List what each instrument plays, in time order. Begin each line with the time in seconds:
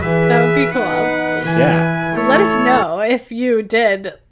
0.00 double bass E3, horn G#4, trumpet B4 E5
0.71 double bass B3, horn D#4, trumpet F#5
1.43 double bass E3, horn E4, trumpet G#5
2.12 double bass A3, trumpet A4 C#5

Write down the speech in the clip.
That would be cool. Yeah. Let us know if you did